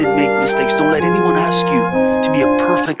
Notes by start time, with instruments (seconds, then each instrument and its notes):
0.00 tuba G3, trombone D4, horn A#4, trumpet F5
0.48 trombone E4, trumpet G5
0.97 tuba F3, trombone F4, horn G#4, trumpet G#5
1.44 horn A#4
1.89 tuba C4, trombone D#4, horn C5
2.38 tuba D4, trombone F4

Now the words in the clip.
and make mistakes. Don't let anyone ask you to be a perfect